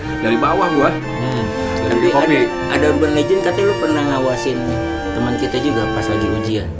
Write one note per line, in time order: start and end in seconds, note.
0.00 1.00 D#4
0.00 1.51 D#4
0.00 1.01 A#4
0.00 1.01 G5
1.01 2.03 A3
1.01 2.02 C5
1.01 3.01 A5
1.51 2.01 C4
2.01 2.49 D4
2.01 4.51 F4
2.01 5.51 D5
2.49 2.99 C4
3.01 5.49 A#3
3.01 4.01 A#5
4.01 4.51 A5
4.52 5.02 E4
4.52 6.50 G5
5.02 5.51 D4
5.49 6.49 A3
5.49 6.50 E4
5.49 6.50 C#5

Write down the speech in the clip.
dari bawah gue. Hmm. Dari Tapi kopi. ada, ada urban legend katanya lu pernah ngawasin teman kita juga pas lagi ujian.